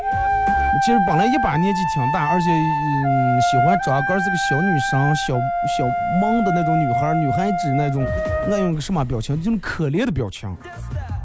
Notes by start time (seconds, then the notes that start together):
0.00 G5
1.51 A5
3.03 F5
3.77 G5
5.31 F5
7.95 D#5